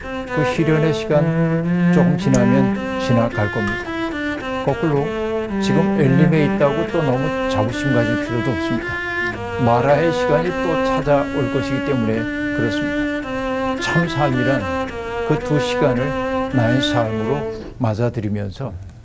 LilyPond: \new Staff \with { instrumentName = "cello" } { \time 4/4 \tempo 4 = 109 c'8 b8 a4 e4 f4 | g4 c'4 f'4 e'8 d'8 | c'8 ais8 a4 g4 f8 g8 | a8 ais8 c'4 d'4 e'4 |
f'4 ais4 b4 c'4 | cis'2 d'2 | c'4 f'8 e'8 d'8 c'8 ais4 | b4 c'4 d'4 a4 | }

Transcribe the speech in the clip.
그 시련의 시간 조금 지나면 지나갈 겁니다. 거꾸로 지금 엘림에 있다고 또 너무 자부심 가질 필요도 없습니다. 마라의 시간이 또 찾아올 것이기 때문에 그렇습니다. 참 삶이란 그두 시간을 나의 삶으로 맞아들이면서